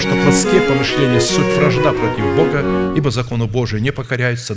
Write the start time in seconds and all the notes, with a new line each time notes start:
0.00 F#3 C#4 A#4 F#5
0.43 G#3 B3 G#4 F5
0.64 A#3 C#4
0.87 B3 D#4 F#4 D#5
1.09 F4 G#4
1.26 F#3 F#4 A#4 C#5
1.54 F3
1.73 D#3 B4
1.93 B2 D#4 A#4
2.14 C#3 C#4 F4 G#4
2.35 B3
2.57 F#2 A#3 C#4 F#4